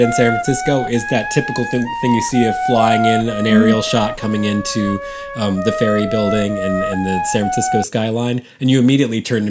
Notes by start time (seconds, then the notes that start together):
0.01 F5
0.43 F#5
0.93 G#5
1.84 A#5
2.32 F#5
2.76 F5
3.24 D#5
4.17 C#5
5.54 D#5
5.99 E5
6.46 D#5
6.91 G#5
7.40 F#5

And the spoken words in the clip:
in San Francisco is that typical thing, thing you see of flying in an aerial Mm-hmm. shot coming into um, the ferry building and, and the San Francisco skyline, and you immediately turn to